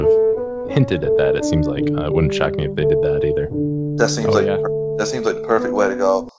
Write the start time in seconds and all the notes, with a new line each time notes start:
0.01 A3
0.36 B3
0.68 C#4
1.04 A3
1.39 D4
1.76 D3
2.07 G3
2.80 A3
3.50 D3
4.19 A3
5.57 B3